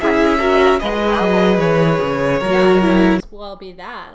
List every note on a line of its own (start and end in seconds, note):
0.00 0.81 C#4
0.00 0.39 E4
0.00 0.39 G#4
0.00 0.79 E5
0.39 0.79 F#4
0.39 0.79 A#4
0.79 1.20 G#3
0.79 2.40 G#4
0.79 2.39 B4
0.79 1.59 D#5
1.20 1.58 F#3
1.58 1.98 E3
1.58 3.19 C#5
2.01 2.40 C#3
2.39 3.20 F#3
2.39 3.19 A#4
2.45 2.82 F#4
2.82 3.20 E4